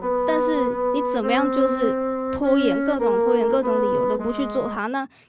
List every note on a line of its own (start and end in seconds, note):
0.00 1.19 B3
1.22 2.40 C4
2.41 2.98 C#4
2.98 3.58 A#3
3.61 4.17 B3
4.17 4.77 G#3